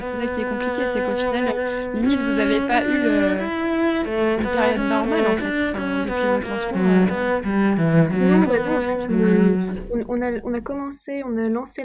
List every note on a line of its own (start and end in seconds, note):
0.00 2.02 B3
2.04 2.70 C#4
2.70 3.37 D4
3.38 4.04 E4
4.04 4.38 A3
4.43 4.76 B3
4.76 5.04 C#4
5.04 5.38 A3
5.40 5.74 D4
5.77 6.07 C#4
6.07 6.41 B3
6.42 6.74 A#3
6.74 7.07 F#3
7.09 7.43 B3
7.44 7.77 G3
7.77 8.10 E3
8.10 8.44 F#3
8.44 9.08 B3
9.08 9.75 F#3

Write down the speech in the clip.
C'est ça qui est compliqué, c'est qu'au final, limite, vous avez pas eu le, une période normale en fait, enfin, depuis votre lancement euh Non, bah non, en fait, on a, on, a, on a commencé, on a lancé